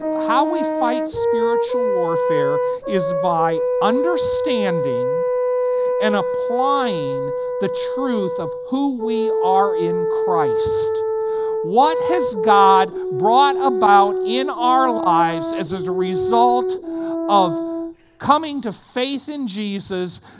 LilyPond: \new Staff \with { instrumentName = "horn" } { \time 4/4 \tempo 4 = 107 dis'2 ais'4 b'4~ | b'4 cis''4 b'2~ | b'1~ | b'1 |
a'1~ | a'4 b'4 a'4 fis'4~ | fis'2 e'2 | fis'2 e'2 | }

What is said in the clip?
how we fight spiritual warfare is by understanding and applying the truth of who we are in Christ. What has God brought about in our lives as a result of coming to faith in Jesus,